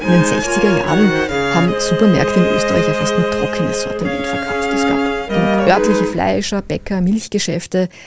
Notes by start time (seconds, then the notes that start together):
0.00 G#3 D#4 C5 G#5
0.42 A#3 F4 C#5
0.84 D#3 F#4 F#5
1.09 C5
1.29 C#3 G#4 C#5 F5
1.67 G#3 C5 D#5
4.02 C#4 C#5 F5
4.43 C#4 G#4
5.26 G3 A#3 A#4 D#5
5.59 C#5
5.70 G#3 D#4 G#4 B4